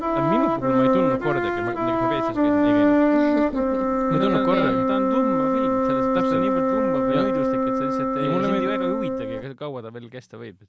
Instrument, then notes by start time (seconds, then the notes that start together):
bassoon
0.00 E4
0.60 C4
1.19 F4
1.74 E4
2.34 D4
3.53 C4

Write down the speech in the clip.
Äh, minu puhul ma ei tundnud kordagi, ma, ma ei tea, kas ma WC-s käisin, ei käinud. Ma ei tundnud kordagi. ta on lumbav film, selles suhtes ta on niivõrd lumbav ja nõiduslik, et sa lihtsalt ei, sind meeldib... ju väga ei huvitagi, kaua ta veel kesta võib.